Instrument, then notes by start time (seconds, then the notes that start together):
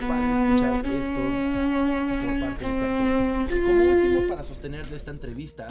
viola
0.00 B3
0.83 C#4
2.61 C4
3.49 F4